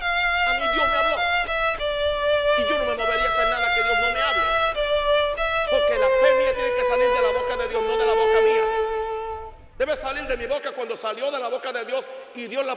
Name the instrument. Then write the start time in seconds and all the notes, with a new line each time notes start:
violin
0.00 F5
0.60 E5
1.16 F5
1.47 E5
1.79 D5
2.98 E5
3.56 F5
4.14 E5
4.74 D5
5.37 E5
5.67 D5
5.94 C5
6.54 B4
7.71 A4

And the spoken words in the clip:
A mí Dios me habló. Y yo no me movería a hacer nada que Dios no me hable. Porque la fe mía tiene que salir de la boca de Dios, no de la boca mía. Debe salir de mi boca cuando salió de la boca de Dios y Dios la